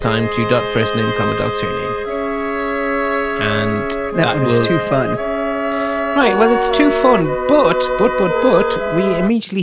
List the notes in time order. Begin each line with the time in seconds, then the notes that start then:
0.00 G#3 G#4 C5 D#5
2.05 C#4 C#5 E5
4.11 G#3 C5 D#5
5.16 C#4 C#5 E5
6.19 A#3 F#4 F#5
6.70 E5
7.23 B3 B4 D#5
8.27 A#3 G#4
8.78 G#3 E5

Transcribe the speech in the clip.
time to dot first name, comma dot surname, and That, that one will is too fun. Right, well, it's too fun, but, but, but, but, we immediately